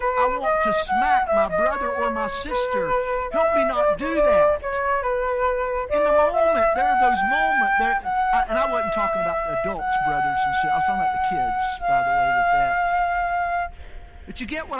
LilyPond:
\new Staff \with { instrumentName = "flute" } { \time 4/4 \tempo 4 = 140 b'4 dis''4 fis''4 e''8 dis''8 | cis''4.~ cis''16 b'2 e''16~ | e''8. d''8 cis''8 d''4 cis''4 b'16~ | b'4.~ b'16 d''4 e''4 fis''16~ |
fis''8. g''2 fis''4 e''16~ | e''2~ e''8. fis''4~ fis''16~ | fis''2.~ fis''8 f''8~ | f''1 | }